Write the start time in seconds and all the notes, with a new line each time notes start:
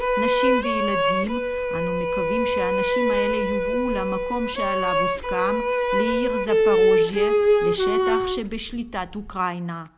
0.00 B4
0.62 C#5
1.28 B4
4.54 C#5
5.22 B4
6.47 A4
7.14 G#4
7.77 F#4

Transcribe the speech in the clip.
נשים וילדים. אנו מקווים שהאנשים האלה יובאו למקום שעליו הוסכם, לעיר זפרוז'יה, לשטח שבשליטת אוקראינה.